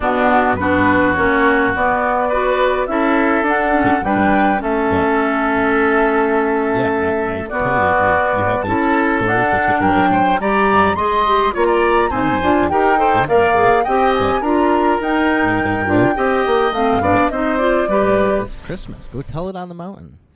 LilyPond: <<
  \new Staff \with { instrumentName = "flute" } { \time 4/4 \tempo 4 = 104 fis'4 b'4 cis''4 d''4~ | d''4 e''4 fis''4 g''4 | e''1~ | e''4 d''2 a''4 |
fis''4 g''4 ais''4 c'''4 | ais''4 gis''4 g''4 f''4 | g''8 gis''8 ais''4 g''2~ | g''4 f''4 dis''8 d''4. | }
  \new Staff \with { instrumentName = "oboe" } { \time 4/4 d'4 fis'2. | b'4 a'2 b'4 | a'1~ | a'4 fis'2 a'4~ |
a'4 ais'8 c''8 d''4 dis''4 | cis''16 d''8. c''4 ais'8 c''8 d''4 | dis''4 ais'2. | dis''4. d''8 c''4 b'4 | }
  \new Staff \with { instrumentName = "clarinet" } { \time 4/4 b4 d'4 cis'4 b4 | fis'4 e'4 d'8 cis'8 d'4 | cis'1~ | cis'4 b2 e'4 |
d'2 g'4 gis'8 g'8 | f'4 dis'8 f'8 g'8 a'8 ais'8 gis'8 | g'4 f'4 dis'4. f'8 | g'4 c'8 d'8 dis'8 f'8 g'4 | }
  \new Staff \with { instrumentName = "bassoon" } { \time 4/4 b,4 b4 ais4 b4~ | b4 cis'4 d'4 g4 | a1~ | a4 b2 cis'4 |
d'4 fis4 g4 gis4 | ais4 c'8 d'8 dis'4 ais4 | c'4 d'4 dis'4. d'8 | c'8 ais8 a8 b8 c'4 g4 | }
>>